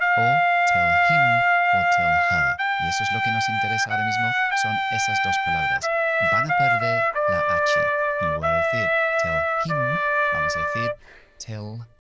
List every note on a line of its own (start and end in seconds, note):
0.00 2.58 F5
2.58 3.87 G5
3.89 4.50 F#5
4.50 5.79 G5
5.82 6.46 E5
6.48 6.80 F5
6.80 7.12 E5
7.14 8.42 D5
8.42 9.68 E5
9.68 10.97 D5